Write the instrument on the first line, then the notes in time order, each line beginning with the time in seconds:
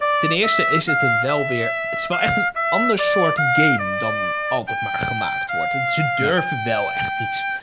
trumpet
0.00 D5
0.42 E5
0.86 F5
1.27 E5
2.11 F5
2.55 E5
2.98 D5
3.36 F5
3.78 D5
4.67 G5
5.48 F5
6.36 G5